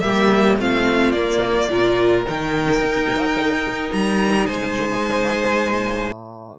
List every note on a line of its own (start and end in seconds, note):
0.00 0.58 G3
0.00 0.59 A#3
0.00 0.58 G4
0.00 0.56 E5
0.58 1.13 A3
0.58 1.14 C4
0.58 1.70 F4
0.58 1.11 F5
1.11 1.68 A#3
1.11 1.70 A#3
1.11 2.22 D5
1.70 2.26 A#2
1.70 2.25 F4
1.70 4.46 A#4
2.26 2.79 D#3
2.26 6.12 D#4
2.26 3.92 G5
2.79 3.90 D#4
3.92 4.48 G3
3.92 4.46 A#5
4.46 6.12 G#3
4.46 6.12 C5
4.46 6.12 G#5